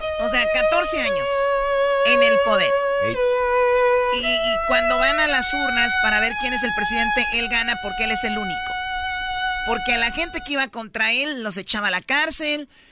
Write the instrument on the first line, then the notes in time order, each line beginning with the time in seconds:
violin
0.00 D#5
1.05 C#5
3.14 B4
4.22 E5
5.27 F#5
6.29 G#5
7.38 F#5